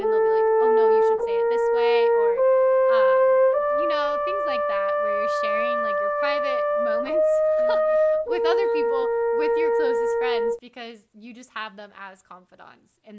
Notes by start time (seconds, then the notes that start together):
0.00 A4
1.19 A#4
2.36 C5
3.53 D5
7.06 D#5
8.26 A#4